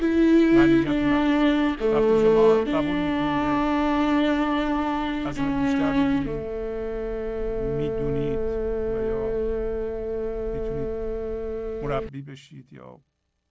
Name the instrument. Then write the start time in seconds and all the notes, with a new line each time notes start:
viola
0.00 E4
0.86 D4
1.80 A3
2.66 D4
5.36 C#4
6.26 A3